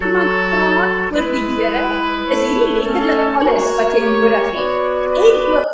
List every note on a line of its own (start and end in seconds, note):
0.00 1.12 F#3
0.00 1.12 F#4
0.00 1.12 A4
0.00 1.12 C#5
1.12 2.25 G#3
1.12 2.84 E4
1.12 2.26 B4
1.12 2.83 B4
2.26 3.41 A3
2.26 4.52 C#5
2.83 3.40 C#4
2.83 3.38 A4
3.38 4.53 A#3
3.38 3.96 F#4
3.38 5.08 C#5
3.96 4.53 G4
4.53 5.64 B3
4.53 5.64 F#4
4.53 5.64 D5
5.11 5.64 B4